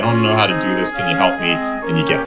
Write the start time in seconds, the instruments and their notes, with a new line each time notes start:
0.00 bassoon C#4, clarinet F4, oboe G#4, flute C#5
0.45 bassoon C4, clarinet D#4, flute D#5
0.90 clarinet C#4, bassoon C#4, flute F5
1.37 bassoon G#3, clarinet C4, flute D#5
1.81 bassoon A#3, clarinet C#4, flute C#5
2.05 oboe G4